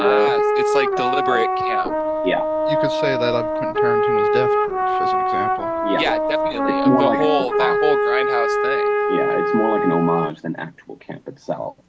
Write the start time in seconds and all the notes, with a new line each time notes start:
0.00 G#4
0.91 F#4
1.87 D#4
3.74 G#4
4.68 F#4
5.59 E4
6.07 D#4
6.53 C#4
7.50 G#4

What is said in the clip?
Ah, it's like deliberate camp. Yeah. You could say that of Quentin Tarantino's Death Proof as an example. Yeah. Yeah, definitely. The like whole football. that whole grindhouse thing. Yeah, it's more like an homage than actual camp itself.